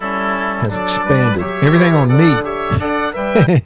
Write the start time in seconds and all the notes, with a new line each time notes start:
0.00 G3 C#4 E4 A4
0.67 F#3 D4 A4
0.74 D5
1.03 G3 B4
1.37 F#3 G4 C#5 E5
1.73 E3
2.08 D3 A4 D5 F#5
2.43 G4 C#5 E5
2.78 D4 A4 D5 F#5
3.12 G3 B4 E5 G5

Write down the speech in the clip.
has expanded. Everything on me,